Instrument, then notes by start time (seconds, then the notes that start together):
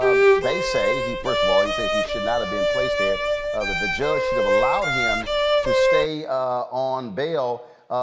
violin
0.01 G4
0.41 C5
1.25 D5
1.65 D#5
2.08 D5
3.59 G5
4.01 C5
4.81 F5
5.26 D5
5.64 C5